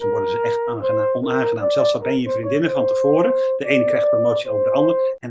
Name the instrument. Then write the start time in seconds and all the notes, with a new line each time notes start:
horn
0.00 A#4
0.81 C5
1.23 A#4
1.60 D5
2.01 A#4
2.25 C5
2.42 C#5
2.64 C5
3.63 D5
4.44 C5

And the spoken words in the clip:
Dan worden ze echt onaangenaam. Zelfs al ben je vriendinnen van tevoren, de een krijgt promotie over de ander en